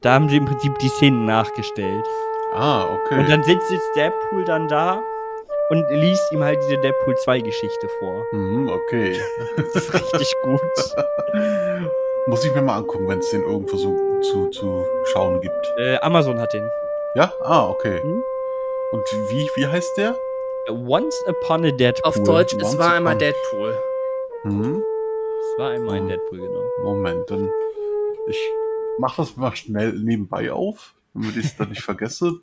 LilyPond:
\new Staff \with { instrumentName = "horn" } { \time 4/4 \tempo 4 = 66 gis'2 a'2~ | a'2 d''4 c''4 | ais'2. c''4 | d''4 c''4 ais'4 g'4 |
c''4 d''2 c''4~ | c''2. b'4 | c''2~ c''8. ais'16 a'4~ | a'4 b'4 a'8 gis'8 a'4 | }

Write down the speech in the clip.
Da haben sie im Prinzip die Szenen nachgestellt. Ah, okay. Und dann sitzt jetzt Deadpool dann da und liest ihm halt diese Deadpool 2 Geschichte vor. Mhm, okay. Das ist richtig gut. Muss ich mir mal angucken, wenn es den irgendwo so zu, zu schauen gibt. Äh, Amazon hat den. Ja? Ah, okay. Mhm. Und wie, wie heißt der? Once Upon a Deadpool. Auf Deutsch, es Once war einmal Deadpool. Hm? Es war einmal ein Hm. Deadpool, genau. Moment, dann ich mache das mal schnell nebenbei auf, damit ich es dann nicht vergesse.